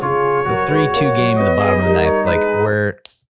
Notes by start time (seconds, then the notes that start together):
0.00 C#3 F4 G#4 C#5
0.44 F#3 F#4 A#4
0.67 G#3 B4
0.92 A#3 C#5
1.16 F#3
1.35 B3 D#5
1.59 G#4 B4
1.80 G3 D#4 A#4
2.03 C#5
2.25 G#3 G#4 B4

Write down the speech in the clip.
the 3-2 game in the bottom of the ninth like where